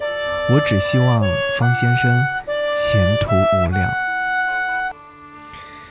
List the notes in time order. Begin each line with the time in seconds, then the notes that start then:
0.00 D5
1.20 C#5
1.60 F#5
2.46 D5
3.27 E5
3.71 F#5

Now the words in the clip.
我只希望方先生前途无量。